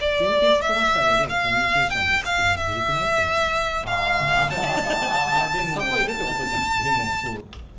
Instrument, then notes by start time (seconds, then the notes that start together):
violin
0.00 D5
0.61 E5
1.29 F5
1.89 G5
2.25 F5
2.57 E5
3.86 F5
4.50 A5
5.79 G5
6.07 A5